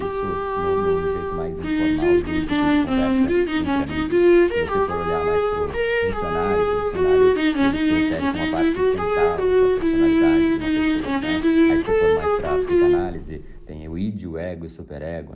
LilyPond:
\new Staff \with { instrumentName = "viola" } { \time 4/4 \tempo 4 = 147 g'1 | dis'4 f'8 dis'8 d'4 c'4 | f'8 dis'8 cis'8 dis'8 f'4 ais'8 g'8 | gis'2 ais'4 gis'4~ |
gis'4 fis'4 dis'8 cis'8 dis'4 | cis'8 dis'8 e'8 fis'8 gis'4 fis'4 | e'2 dis'4 cis'8 dis'8 | e'4 a'4 gis'8 fis'8 f'4 | }